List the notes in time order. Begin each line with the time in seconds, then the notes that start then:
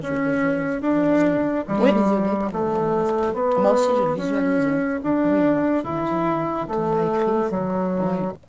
0.02 C#4
0.81 D4
1.67 G3
2.52 A3
3.33 B3
4.17 C#4
5.03 D4
5.83 E4
6.68 A3
7.50 F#3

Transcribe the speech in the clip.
Je, je- je l'avais bien Oui. visionné dans, mon- dans mon esprit. Moi aussi, je le visualisais. Oui, alors tu imagines euh, quand on l'a écrit, c'est encore plus. Oui,